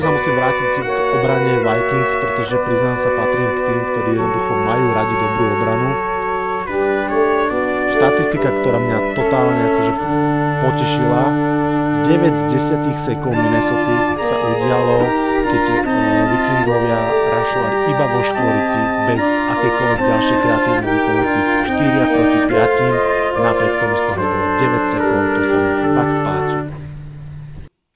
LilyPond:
<<
  \new Staff \with { instrumentName = "trumpet" } { \time 4/4 \tempo 4 = 72 d''4 fis''4 e''4 d''4~ | d''4 cis''2. | b'8 cis''8 d''4 e''2 | fis''1 |
a''4 ais''2 a''4 | ais''2 a''4 ais''4 | a''4 g''2 f''8 dis''8 | d''4 c''4 ais'4 a'4 | }
  \new Staff \with { instrumentName = "saxophone" } { \time 4/4 b'4 cis''8 b'8 cis''4 b'4~ | b'4 a'2. | g'4 fis'4 b'4 a'4~ | a'1 |
d''4. c''8 ais'4 dis''4 | d''2 dis''4 d''4 | c''4 ais'4 dis''8 d''8 c''4~ | c''8 ais'8 a'4. g'4 fis'8 | }
  \new Staff \with { instrumentName = "cello" } { \time 4/4 fis'1~ | fis'1 | d'2. cis'4 | d'1 |
f'4 gis'4 g'8 f'8 dis'8 f'8 | g'2. f'4 | dis'8 f'8 g'8 f'8 dis'4 f'4~ | f'4 d'2. | }
  \new Staff \with { instrumentName = "tuba" } { \time 4/4 b4 ais2 b4~ | b4 fis2. | g8 a8 b8 a8 g4 a4 | d1 |
d'4 ais4 dis'8 d'8 c'4 | ais8 a8 g4 c'4 d'8 ais8 | c'8 d'8 dis'8 d'8 c'8 ais8 a4 | ais4 fis4 g4 d4 | }
>>